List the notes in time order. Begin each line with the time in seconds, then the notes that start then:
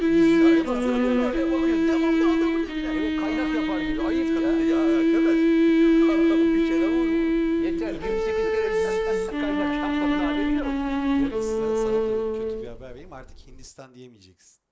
0.00 E4
0.65 B3
1.33 E4
2.68 D#4
3.98 E4
8.01 A4
9.31 D4
10.62 C#4
11.31 A3